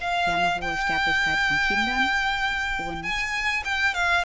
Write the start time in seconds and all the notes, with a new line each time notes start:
0.00 F5
0.60 G5
3.02 G#5
3.64 G5
3.94 F5